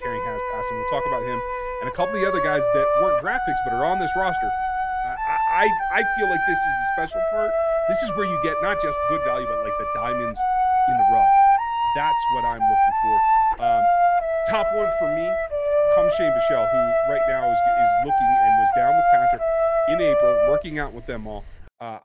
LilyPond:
\new Staff \with { instrumentName = "flute" } { \time 4/4 \tempo 4 = 93 b'2. cis''4 | d''4 fis''2. | a''4 g''2 e''4~ | e''8 d''2.~ d''8 |
fis''4 g''4 ais''4. g''8 | a''4 f''4 e''2 | d''4 e''2 f''4 | g''4 f''4 e''4 d''4 | }